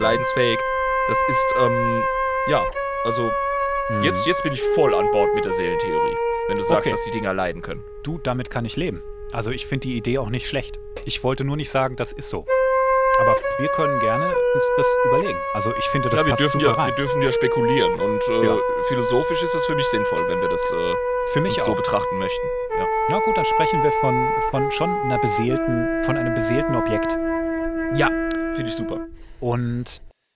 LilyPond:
\new Staff \with { instrumentName = "flute" } { \time 4/4 \tempo 4 = 66 c''2. cis''4~ | cis''4 gis'4 ais'2 | gis'1~ | gis'4.~ gis'16 c''4 cis''4 b'16~ |
b'8. cis''2 b'16 ais'8. b'16~ | b'1~ | b'4 a'2 gis'4 | e'1 | }